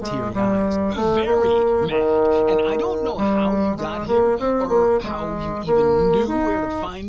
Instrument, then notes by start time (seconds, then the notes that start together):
bassoon
0.00 G#3
0.33 G3
0.95 A3
1.25 A#3
1.89 D#3
3.16 G3
3.76 G#3
4.07 A#3
4.38 C4
4.68 A#3
5.03 G#3
5.66 A#3
6.27 D#4